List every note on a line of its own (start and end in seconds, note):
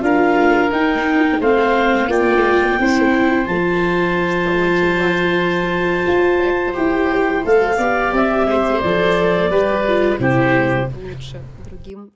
0.00 0.70 D4
0.00 0.69 F4
0.00 1.40 A#4
0.00 0.71 F5
0.71 1.40 D#4
0.71 1.41 D#4
0.71 1.41 G5
1.40 2.07 A3
1.40 2.08 C4
1.40 2.09 C5
1.40 2.10 F5
2.07 2.76 A#3
2.07 2.77 F4
2.07 2.78 D5
2.07 3.46 G5
2.79 3.47 C4
2.79 3.45 E4
2.79 7.77 C5
3.45 6.05 F3
3.45 6.72 F4
3.45 6.73 A5
6.07 6.76 F4
6.73 7.45 E4
6.73 7.42 G4
6.73 7.44 G5
7.44 7.78 A3
7.44 7.79 A4
7.44 8.14 F5
7.77 8.12 B3
7.77 8.84 G4
7.77 8.46 D5
8.12 8.81 C4
8.12 8.80 E5
8.49 9.50 C5
8.80 9.50 F3
8.80 9.51 A4
8.80 10.18 D5
9.50 10.19 G3
9.50 9.85 G4
9.50 10.19 B4
9.88 10.18 F4
10.18 10.88 C3
10.18 10.87 E4
10.18 10.90 G4
10.18 10.89 C5